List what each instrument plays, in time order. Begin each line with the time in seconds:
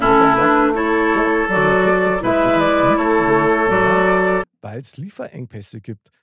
0.00 bassoon A3, clarinet C#4, oboe E4, flute A4
0.35 clarinet D4, flute B4
0.74 clarinet E4, oboe A4, flute C#5
1.48 bassoon F#3, clarinet F#4, flute D5
2.19 bassoon G#3, clarinet E4, oboe B4, flute E5
2.60 flute D5
2.97 bassoon A3, oboe A4, flute C#5
3.67 bassoon F#3, clarinet F#4, flute D5